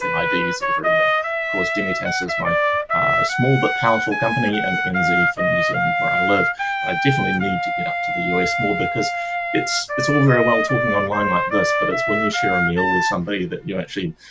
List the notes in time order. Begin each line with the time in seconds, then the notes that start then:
0.00 B4
0.60 C#5
0.83 D#5
1.23 E5
2.05 F#5
2.28 E5
2.44 D5
2.89 E5
3.28 F#5
4.10 G#5
4.52 F#5
4.93 F5
5.36 D#5
5.73 F5
6.58 G5
7.40 F5
9.88 D5
10.27 D#5
10.68 D5
11.11 C5
11.50 D5
11.91 E5
12.32 F5
12.75 A5